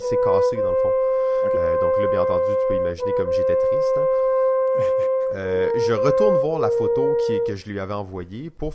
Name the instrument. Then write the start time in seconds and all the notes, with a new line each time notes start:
horn
0.00 B4
0.54 C5
2.98 B4
3.24 C5
5.41 A#4
5.94 C5
6.49 A#4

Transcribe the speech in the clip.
s'est cassée dans le fond. Euh, donc là, bien entendu, tu peux imaginer comme j'étais triste. hein. Euh, je retourne voir la photo que je lui avais envoyée pour